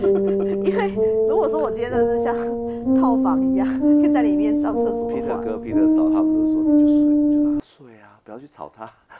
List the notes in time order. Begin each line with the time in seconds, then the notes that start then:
0.00 G3
0.95 A3
1.92 A#3
2.85 C4
3.80 D4
4.73 A#3
5.71 D#4
6.65 D4